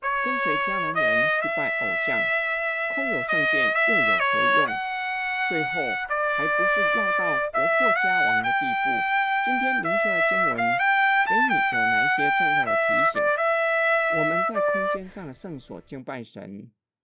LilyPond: \new Staff \with { instrumentName = "trumpet" } { \time 4/4 \tempo 4 = 128 cis''2 dis''4 e''4~ | e''2. dis''4 | e''4 cis''4 fis''2~ | fis''4 d''2. |
e''4 fis''4 g''2~ | g''4 e''4. f''8 g''4 | a''8 g''8 fis''4 g''4 e''4 | d''8 e''2~ e''8 d''4 | }